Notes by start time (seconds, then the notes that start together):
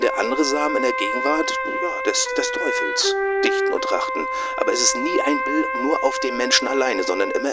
0.00 C5
2.25 B4
3.03 G4
3.76 C5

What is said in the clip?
der andere Samen in der Gegenwart ja, des, des Teufels. Dichten und Trachten. Aber es ist nie ein Bild nur auf den Menschen alleine, sondern immer